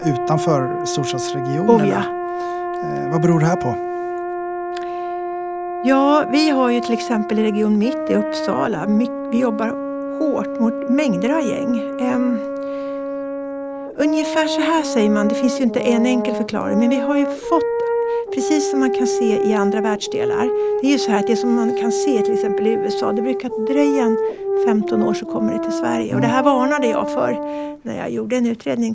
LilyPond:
\new Staff \with { instrumentName = "horn" } { \time 4/4 \tempo 4 = 69 f'1~ | f'1~ | f'4 dis'4 cis'2~ | cis'1 |
dis'4 cis'4 gis4 cis'4 | ais'4 g'2 gis'4 | g'2. a'4 | g'8 f'8 e'4 d'2 | }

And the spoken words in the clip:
utanför storstadsregionerna. Oh ja. Eh, vad beror det här på? Ja, vi har ju till exempel i Region Mitt i Uppsala, vi jobbar hårt mot mängder av gäng. Ungefär så här säger man, det finns ju inte en enkel förklaring, men vi har ju fått Precis som man kan se i andra världsdelar. Det är ju så här att det som man kan se till exempel i USA, det brukar dröja en 15 år så kommer det till Sverige. Mm. Och det här varnade jag för när jag gjorde en utredning